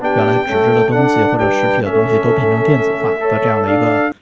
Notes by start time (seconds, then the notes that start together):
0.00 B3 D4 G4 G5
0.46 A3 C#4 A4
0.91 D4 F#5
1.38 G3 B4 G5
1.83 A3 C#4 A4 E5
3.20 A4 C#5
3.63 D4 D5 F5